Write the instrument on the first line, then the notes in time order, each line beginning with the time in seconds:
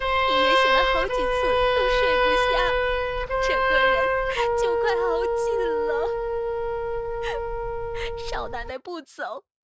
oboe
0.00 C5
1.09 B4
3.29 C5
4.35 A#4